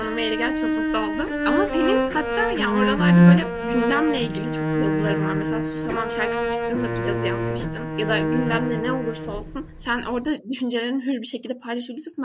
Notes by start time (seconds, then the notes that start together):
0.00 D#4
1.28 D4
1.68 C4
2.13 A#3
2.57 G#3
2.97 F3
3.39 A#3
4.20 D#3
5.92 A#3
6.74 A#2
7.62 D#3